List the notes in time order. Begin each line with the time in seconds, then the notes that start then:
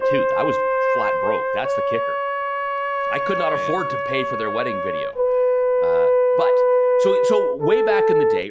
0.00 C5
1.63 C#5
5.15 B4
7.60 A4